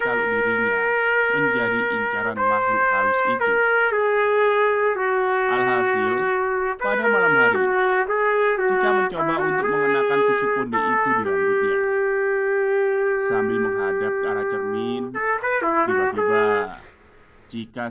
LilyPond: \new Staff \with { instrumentName = "trumpet" } { \time 4/4 \tempo 4 = 115 ais'1~ | ais'8 c''2 ais'4 gis'8~ | gis'4. fis'2~ fis'8~ | fis'4 b'8 ais'4 fis'4 gis'8~ |
gis'8 fis'4 e'8 fis'8 gis'4.~ | gis'8 a'4 g'2~ g'8~ | g'1~ | g'4 a'8 b'8 e'8 fis'8 gis'4 | }